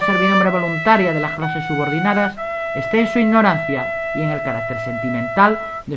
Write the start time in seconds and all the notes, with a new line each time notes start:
0.00 D5
0.45 E5
1.40 F#5
2.36 E5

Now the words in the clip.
servidumbre voluntaria de las clases subordinadas esté en su ignorancia y en el carácter sentimental de